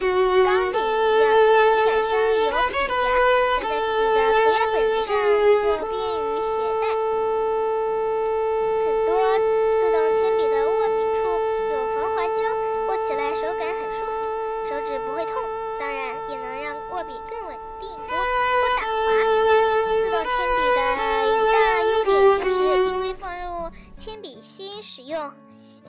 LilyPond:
\new Staff \with { instrumentName = "violin" } { \time 4/4 \tempo 4 = 83 fis'4 a'2~ a'8 b'16 cis''16 | b'4 a'2 gis'4 | a'1~ | a'1~ |
a'1~ | a'1~ | a'4 b'4 a'2 | b'4 a'4. g'8 fis'4 | }